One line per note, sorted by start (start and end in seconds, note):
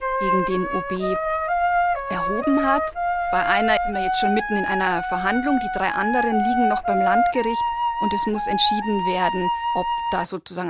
0.00 0.49 C5
0.49 0.98 C#5
0.99 1.47 D#5
1.47 1.94 F5
1.94 2.41 C#5
2.41 2.90 D#5
2.94 3.92 F5
3.92 4.38 F#5
4.38 4.86 G#5
4.86 5.83 F#5
5.84 6.31 G#5
6.31 6.79 F#5
6.83 7.32 F5
7.33 8.30 A#5
8.33 8.81 G#5
8.81 10.24 A#5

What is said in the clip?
gegen den OB erhoben hat. Bei einer sind wir jetzt schon mitten in einer Verhandlung. Die drei anderen liegen noch beim Landgericht und es muss entschieden werden, ob da sozusagen